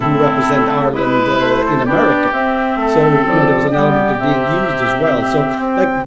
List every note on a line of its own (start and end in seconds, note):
0.00 0.47 A2
0.00 0.92 C4
0.00 0.91 E4
0.00 0.92 A4
0.47 0.92 A3
0.92 1.38 G#3
0.92 1.85 E4
0.92 1.39 B4
0.92 1.65 B4
1.39 1.86 A3
1.39 1.85 C5
1.65 1.85 A4
1.85 2.32 B3
1.85 2.32 D4
1.85 2.78 G4
1.85 2.31 D5
2.32 2.75 C4
2.32 3.71 C4
2.32 3.25 E5
2.75 3.22 A3
2.75 3.70 A4
3.25 3.72 F3
3.25 4.19 D5
3.70 4.18 G3
3.70 4.17 B3
3.70 6.03 G4
4.18 5.57 C3
4.18 6.04 C4
4.18 5.57 E5
5.57 6.05 C4
5.57 6.04 G5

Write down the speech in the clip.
who represent Ireland uh, in America." So, you know, there was an element of being used as well. So, like,